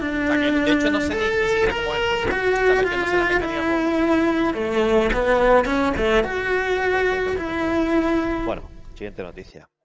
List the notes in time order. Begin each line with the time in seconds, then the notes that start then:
0.00 D4
1.11 A4
1.69 A#4
2.31 F#4
2.84 F4
3.40 E4
4.53 A3
5.13 B3
5.64 C#4
5.97 A3
6.23 F#4
7.37 E4